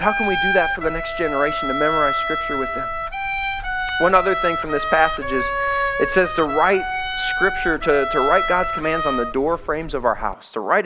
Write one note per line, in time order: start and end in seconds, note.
0.00 0.78 G5
0.80 3.11 E5
3.11 3.63 G5
3.63 4.13 F#5
4.13 4.64 E5
4.68 5.20 D#5
5.21 6.23 C#5
6.23 6.47 D#5
6.47 6.72 E5
6.72 7.76 F#5
7.80 8.81 E5
8.81 9.33 D#5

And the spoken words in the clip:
How can we do that for the next generation to memorize scripture with them? One other thing from this passage is it says to write scripture, to, to write God's commands on the door frames of our house, to write